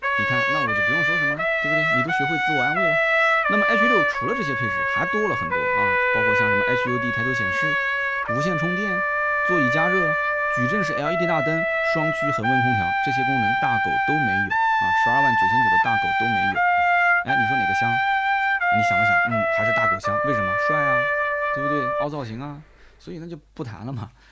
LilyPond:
\new Staff \with { instrumentName = "trumpet" } { \time 4/4 \tempo 4 = 87 cis''4 d''4 e''4 fis''4 | e''4 d''4 cis''2 | b'2 cis''2 | d''1 |
e''2 g''2~ | g''4 a''2 g''4 | f''4 g''2 f''4 | e''4 d''2. | }